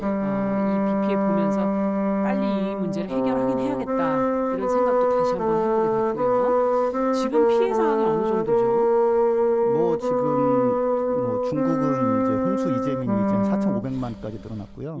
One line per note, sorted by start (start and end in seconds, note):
0.00 3.07 G3
3.07 3.84 C3
3.85 4.59 C4
4.59 5.36 B3
5.37 6.14 A3
6.15 6.91 B3
6.91 7.30 C4
7.31 7.68 A#3
7.68 8.45 A3
8.45 9.99 A#3
9.99 11.52 B3
11.52 13.05 C4
13.05 13.82 G3